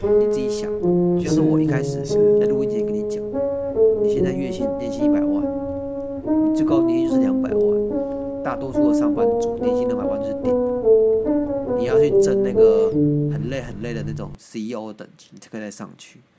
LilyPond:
\new Staff \with { instrumentName = "tuba" } { \time 4/4 \tempo 4 = 144 gis2 f4 dis4 | cis4 gis2. | cis'4 a8 gis8 fis4 cis'4 | d'4 cis'2 dis'4 |
e'4 c'4 gis4 cis'4~ | cis'4 d'4 ais4 b4 | cis'4 b4 a4 d'8 cis'8 | b8 a8 g4 a4 d4 | }